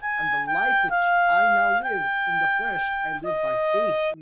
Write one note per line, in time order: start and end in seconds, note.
0.00 0.46 G#5
0.46 0.90 G5
0.90 1.82 F5
1.82 3.20 G5
3.23 4.14 D#5